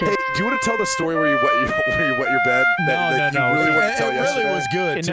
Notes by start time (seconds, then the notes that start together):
0.00 C5
1.14 D5
1.68 D#5
2.24 F5
2.77 G5
3.34 F5
3.87 G5